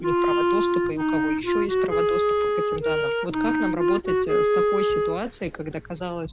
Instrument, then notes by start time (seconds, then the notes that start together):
clarinet
0.00 F4
0.93 D#4
1.43 F4
1.66 F#4
1.88 G#4
2.80 A#4
3.29 D#4
3.76 F4
4.04 F#4
4.25 G#4